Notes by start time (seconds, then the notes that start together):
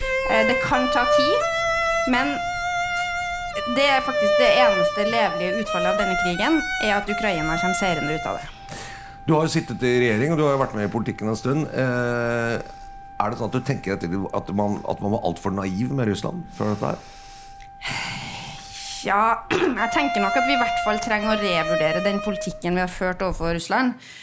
0.00 C5
0.73 D5
1.41 E5
2.12 F5
3.53 D5
5.65 D#5
5.99 F5
6.33 F#5
7.07 F5
8.46 G5
19.78 F5
21.18 D#5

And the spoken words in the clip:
Eh, det kan ta tid, men det er faktisk det eneste levelige utfallet av denne krigen, er at Ukraina kommer seirende ut av det. Du har jo sittet i regjering, og du har jo vært med i politikken en stund. Eh, er det sånn at du tenker at man, at man var altfor naiv med Russland før dette her? Ja, jeg tenker nok at vi i hvert fall trenger å revurdere den politikken vi har ført overfor Russland.